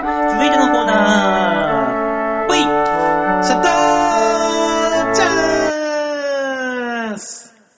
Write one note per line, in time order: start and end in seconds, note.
0.00 0.83 D4
0.00 1.66 D4
0.00 0.87 A4
0.00 0.81 F#5
0.83 1.65 G3
0.83 1.66 B4
0.83 2.48 E5
1.66 2.45 A3
1.66 2.47 C#4
1.66 4.49 A4
2.45 2.86 D3
2.45 4.91 D4
2.45 4.11 F#5
2.91 3.25 E3
3.25 3.66 F#3
3.71 4.10 D3
4.10 4.91 A3
4.10 5.70 E5
4.49 4.90 E4
4.91 5.70 A2
4.91 5.70 C#4
4.91 5.30 A4
5.30 5.70 G4